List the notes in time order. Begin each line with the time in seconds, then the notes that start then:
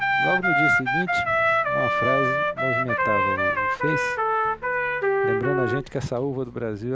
0.00 G5
0.42 F5
0.85 G5
1.07 F5
1.25 E5
1.64 D5
2.56 E5
2.88 D5
2.97 C5
3.37 D5
3.56 C5
3.79 B4
4.17 A4
4.61 B4
5.02 G4
5.42 F#4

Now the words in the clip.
logo no dia seguinte, uma frase movimentava o, o Face, lembrando a gente que a saúva do Brasil